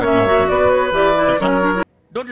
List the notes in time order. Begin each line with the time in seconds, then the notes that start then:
0.00 A#3 C#4 C#5 E5
0.25 F#4
0.48 B3 B4 D5
0.69 C#5
0.91 E3 G4 D5
1.14 E4
1.39 F#3 C#4 A#4 C#5
1.61 D4
1.75 E4